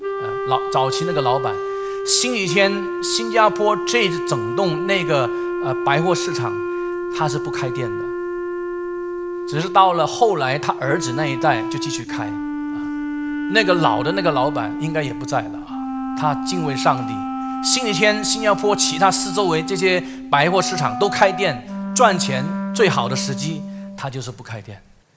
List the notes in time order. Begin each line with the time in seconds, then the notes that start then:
0.00 G4
2.44 F4
10.83 E4
12.05 D4
15.67 C4
20.43 B3
21.63 G3